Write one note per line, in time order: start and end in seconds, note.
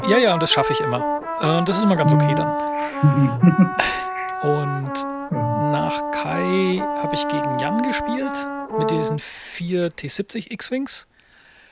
0.00 0.24 C4
0.26 0.50 E4
0.50 0.97 A4
0.97 1.21 D4
1.21 1.43 E4
1.43 1.67 F#4
1.69 1.93 E4
1.94 2.91 D4
2.91 3.39 C#4
3.40 4.84 F#4
4.84 5.32 C#4
5.32 6.28 D4
6.28 6.76 C#4
6.78 8.20 D4
8.20 8.69 C#4
8.70 9.19 A3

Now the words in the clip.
Ja, ja, und das schaffe ich immer. Äh, Und das ist immer ganz okay Mhm. dann. Und nach Kai habe ich gegen Jan gespielt mit diesen vier T70 X-Wings.